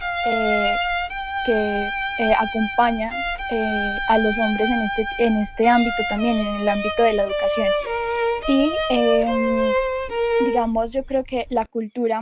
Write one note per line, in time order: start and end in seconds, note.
0.00 1.09 F5
1.09 3.05 G5
3.10 3.38 F5
3.38 5.62 G5
5.62 6.18 F5
6.18 7.29 D#5
7.29 7.85 D5
7.85 8.41 A#4
8.42 8.94 D#5
8.94 9.22 D5
9.27 10.09 C5
10.09 10.65 A#4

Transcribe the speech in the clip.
eh, que eh, acompaña eh, a los hombres en este, en este ámbito también, en el ámbito de la educación. Y em, digamos, yo creo que la cultura